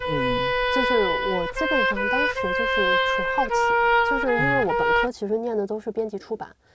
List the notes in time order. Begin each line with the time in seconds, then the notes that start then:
0.00 B4
1.55 C5
1.95 B4
2.35 C5
3.49 A#4
4.26 G#4
4.68 A#4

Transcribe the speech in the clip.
嗯就是我基本上当时就是纯好奇嘛，就是因为嗯我本科其实念的都是编辑出版，